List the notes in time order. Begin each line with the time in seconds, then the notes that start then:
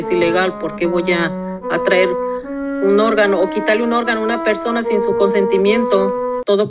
0.00 A3
0.39 G#3
0.82 F#3
1.60 B3
2.42 C#4
3.23 D#4
4.02 E4
4.83 A#3
5.63 B3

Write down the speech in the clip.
es ilegal, ¿por qué voy a, a traer un órgano o quitarle un órgano a una persona sin su consentimiento, todo